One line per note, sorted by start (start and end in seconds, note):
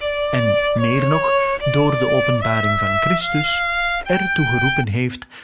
0.00 0.78 D5
0.78 1.59 C#5
1.60 2.41 D5
2.41 3.21 E5
3.21 4.02 F5
4.05 4.84 G5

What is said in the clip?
en, meer nog, door de openbaring van Christus ertoe geroepen heeft